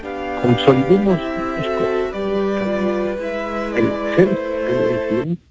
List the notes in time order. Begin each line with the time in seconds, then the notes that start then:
0.00 B3 D4 G4 F5
1.06 C4 E4 E5
1.59 F#4 A4
2.09 G3 G4 B4 D5
2.64 F4
3.17 G#3 E4 E5
3.71 D5
4.21 A3 C5
4.74 A4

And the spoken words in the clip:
Consolidemos dos cosas, El censo en la incidencia